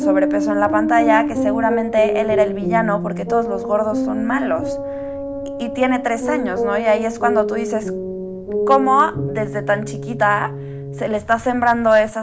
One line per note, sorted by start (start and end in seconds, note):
0.00 0.65 D4
0.66 0.97 D#4
0.97 1.30 D4
1.34 1.66 C4
1.66 1.97 A#3
1.97 2.30 G#3
2.30 2.61 G3
2.61 3.26 F3
3.26 3.91 A#3
3.91 4.56 C4
4.58 6.21 C#4
6.21 6.54 B3
6.54 7.19 A#3
7.19 7.82 G#3
7.82 8.47 F#3
8.47 9.12 G#3
9.15 11.10 C#3